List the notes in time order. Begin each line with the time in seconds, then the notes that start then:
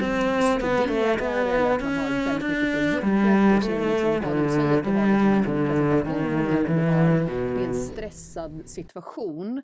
0.00 C4
0.60 B3
0.88 A3
1.19 B3
1.80 C#4
2.40 D4
3.01 G3
3.61 A3
4.24 D3
4.83 G3
5.45 D3
6.04 D#3
6.66 E3
7.27 B2